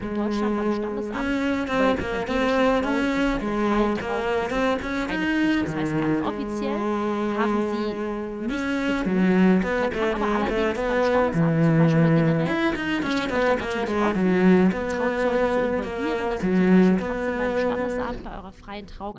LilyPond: \new Staff \with { instrumentName = "cello" } { \time 4/4 \tempo 4 = 106 gis2 cis'4 c'8 ais8 | c'4 cis'4 gis4 ais4 | c'8 cis'8 dis'4 dis4 gis4~ | gis2. cis'4 |
fis4 b8 a8 gis8 a8 b4 | e2 e'8 dis'8 cis'8 b8 | ais8 gis8 fis4 b2 | ais4 fis4 b2 | }